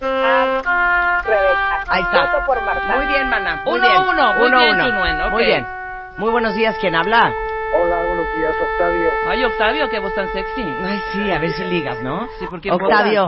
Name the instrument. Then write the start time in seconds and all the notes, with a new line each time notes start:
oboe
0.01 C4
0.63 F4
1.23 G4
1.86 F4
2.51 G4
3.76 F#4
6.25 A4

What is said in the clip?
a Rebeca. ahí está. Voto por Marta. Muy bien, mana. Muy Uno, bien. uno. Muy Uno, bien, uno. Junuen, ok. Muy bien. Muy buenos días. ¿Quién habla? Hola, buenos días, Octavio. Ay, Octavio, qué voz tan sexy. Ay, sí, a ver si ligas, ¿no? Sí, porque Octavio.